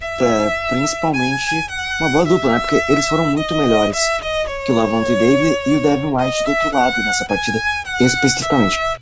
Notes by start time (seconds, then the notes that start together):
0.01 E5
1.13 G#5
1.68 F#5
2.24 E5
3.36 D#5
3.93 E5
4.22 D#5
4.47 C#5
6.19 D#5
6.46 E5
6.72 F#5
7.28 G#5
7.84 F#5
8.41 E5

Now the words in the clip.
é, principalmente uma boa dupla, né? Porque eles foram muito melhores que o Lavonte David e o Devin White do outro lado nessa partida, especificamente,